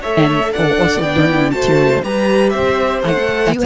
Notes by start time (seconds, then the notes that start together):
0.00 A3 A4 C#5 E5
0.52 D4 D5 F#5
1.01 B3 D4 G5
1.28 E4
1.50 A3 F#4 C5 A5
2.04 G3 G4 B4 A#5
2.49 C4 C5 E5
3.02 A3 A4 F#5